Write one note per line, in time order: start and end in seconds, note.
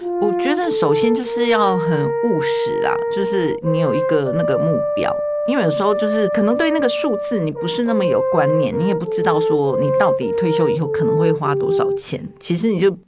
0.00 0.60 F4
0.62 1.22 A4
1.22 3.62 A#4
3.63 4.23 C5
4.25 7.55 D5
7.55 7.85 A#4
7.86 8.72 C5
8.72 9.02 A#4
9.04 9.64 A4
9.65 10.20 C5
10.20 10.80 A#4
10.81 11.41 A4
11.42 12.02 G4